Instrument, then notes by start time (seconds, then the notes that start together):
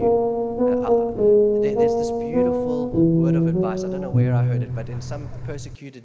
tuba
0.00 A#3
0.58 B3
0.86 A#3
1.17 G#3
1.75 A#3
2.32 B3
2.93 E3
3.53 F#3
4.12 B2